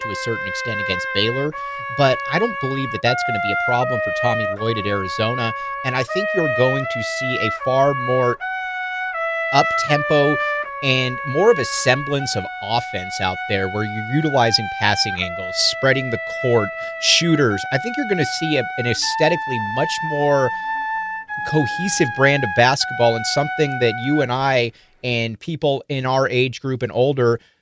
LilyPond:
\new Staff \with { instrumentName = "trumpet" } { \time 4/4 \tempo 4 = 79 c''2 cis''2 | f''4 dis''4 cis''2 | dis''4 e''4 cis''4 fis''4 | e''4 d''4 cis''2 |
fis''2. g''4 | e''2. fis''4~ | fis''4 a''2. | gis''2 fis''2 | }